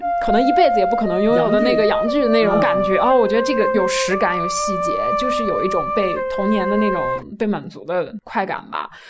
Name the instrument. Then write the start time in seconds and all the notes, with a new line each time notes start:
flute
0.00 F5
1.03 D#5
2.06 D5
3.09 C5
4.10 D5
6.16 C5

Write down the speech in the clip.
可能一辈子也不可能拥有的那个阳具的那种感觉啊、我觉得这个有实感，有细节，就是有一种被童年的那种被满足的快感吧。